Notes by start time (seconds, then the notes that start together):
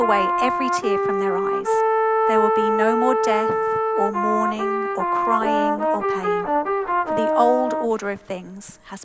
0.00 F4
0.82 G4
1.64 A4
4.13 F4
4.58 G4
4.99 F4
5.43 D4
5.79 D#4
6.00 G4
6.23 G#4
6.46 D4
6.65 G4
6.87 F4
7.06 D#4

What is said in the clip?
away every tear from their eyes. There will be no more death, or mourning, or crying, or pain, for the old order of things has